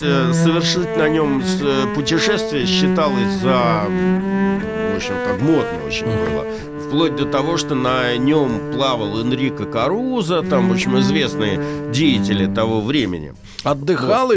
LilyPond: \new Staff \with { instrumentName = "cello" } { \time 4/4 \tempo 4 = 150 e2 a4 gis8 fis8 | gis4 a4. fis4 g8~ | g8 fis8 e8 fis4 g4 a8~ | a8 b4 ais4 a4.~ |
a8 d2.~ d8~ | d1~ | d2 fis4 g4 | d2 g,2 | }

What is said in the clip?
Э, совершить на нем э, путешествие считалось за общем, как модно очень uh-huh. было. Вплоть до того, что на нем плавал Энрико Каруза, там, в общем, известные деятели того времени. Отдыхал вот.